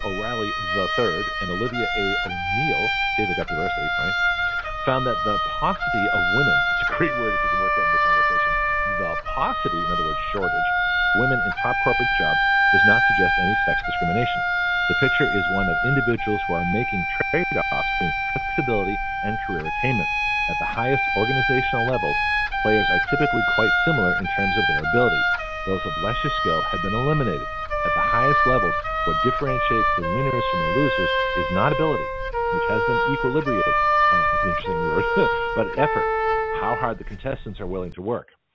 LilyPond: \new Staff \with { instrumentName = "oboe" } { \time 4/4 \tempo 4 = 52 dis''4. f''8 g''4 f''4 | dis''4 f''4 d''2 | dis''4 f''4 g''2 | f''2 g''2~ |
g''4 gis''4 g''4 gis''8 g''8 | f''4 g''8 f''8 dis''2 | d''4 dis''8 d''8 c''2 | ais'4 d''4 ais'4 a'4 | }